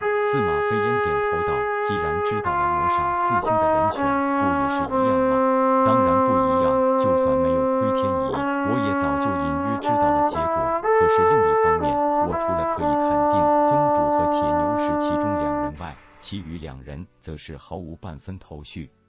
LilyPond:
\new Staff \with { instrumentName = "trombone" } { \time 4/4 \tempo 4 = 122 gis'1~ | gis'4 f'2 dis'4 | cis'2 c'2~ | c'1~ |
c'4 cis'2. | d'4 e'4 a'2 | d'4 e'4 d'2~ | d'1 | }